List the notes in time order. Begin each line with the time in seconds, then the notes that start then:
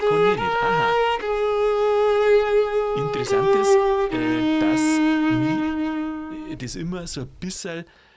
0.00 G#4
0.37 A#4
1.20 G#4
3.27 G4
4.09 D#4